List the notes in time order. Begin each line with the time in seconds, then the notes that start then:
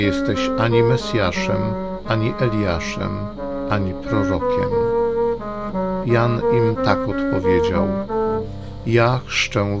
0.00 C#4
0.32 C4
0.69 A#3
0.98 G#3
1.33 F#3
2.04 G#3
3.35 C#3
4.03 C#4
4.38 B3
4.69 A#3
5.38 G#3
5.72 F#3
6.07 G#3
6.39 A#3
6.74 C4
7.08 C#4
7.42 A#3
7.71 G3
8.07 A3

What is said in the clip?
jesteś ani Mesjaszem, ani Eliaszem, ani prorokiem? Jan im tak odpowiedział: Ja chrzczę